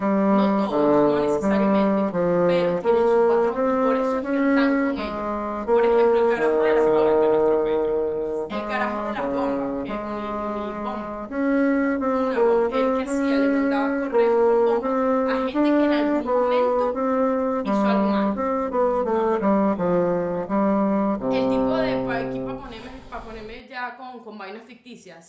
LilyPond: \new Staff \with { instrumentName = "bassoon" } { \time 4/4 \tempo 4 = 85 g4 d4 g4 f4 | ais4 c'4 cis'4 gis4 | ais4 dis2. | gis4 cis4 gis2 |
cis'4 c'8 ais8 c'8 cis'4. | ais4 c'4 d'4 b4 | c'4 g4 c'8 b8 a8 g8 | f4 g4 c2 | }